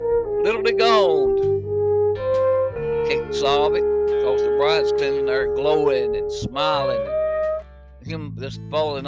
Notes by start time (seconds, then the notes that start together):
0.00 A#4
0.24 G#4
0.54 G4
1.63 G#4
2.16 C5
2.72 A#4
3.26 G#4
6.53 C#5
7.05 D#5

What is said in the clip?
Literally gone. Can't solve it because the bride's standing there glowing and smiling and him just falling